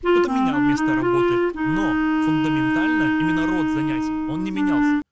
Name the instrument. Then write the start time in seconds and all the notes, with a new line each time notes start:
clarinet
0.03 F4
0.27 C4
0.52 D4
0.76 D#4
1.01 F4
1.54 D#4
4.54 D4